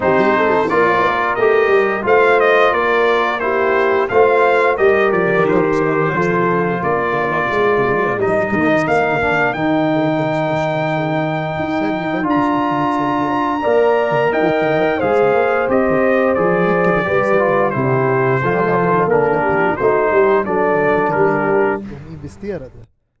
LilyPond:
<<
  \new Staff \with { instrumentName = "trumpet" } { \time 4/4 \tempo 4 = 88 c''4 d''4 dis''4 f''8 dis''8 | d''4 c''4 f''4 dis''8 d''8 | c''2 d''2 | dis''4 f''4 g''2~ |
g''2 ais''2~ | ais''4 g''4 f''4 dis''4 | d''2 c''2 | ais'4 c''4 d''4 ais'4 | }
  \new Staff \with { instrumentName = "horn" } { \time 4/4 g'8 a'8 ais'2 c''4 | ais'4 g'4 c''4 ais'4~ | ais'4 a'4 ais'2~ | ais'1~ |
ais'1 | d''4 dis''4 c''2~ | c''4 b'4 g'4 a'4~ | a'8 g'8 fis'8 g'8 a'4 g'4 | }
  \new Staff \with { instrumentName = "trombone" } { \time 4/4 dis'4 f'4 g'4 f'4~ | f'4 e'4 f'4 g'4~ | g'4 f'2. | dis'4. d'8 dis'2~ |
dis'2 f'2 | ais'2 gis'4 g'4 | gis'4 g'8 f'8 e'4 f'4 | d'4 dis'4 d'2 | }
  \new Staff \with { instrumentName = "tuba" } { \time 4/4 c'4 ais4 a8 g8 a4 | ais2 a4 g8 f8 | dis4 f4 ais4 gis4 | g8 dis8 ais4 dis2~ |
dis4 dis'4 d'2 | ais4 dis'4 gis8 ais8 c'4 | f4 g4 c4 f4 | ais4 a8 g8 fis4 g4 | }
>>